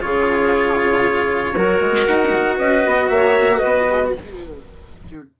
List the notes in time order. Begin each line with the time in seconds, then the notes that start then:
0.00 C#3 F4 G#4 C#5
1.54 F#3 F#4 A#4
1.79 G#3
2.06 D#4 F#5
2.56 C#4 B4 D#5
2.86 B3
3.08 A#3 C#5 E5
3.57 B4 D#5
3.64 B3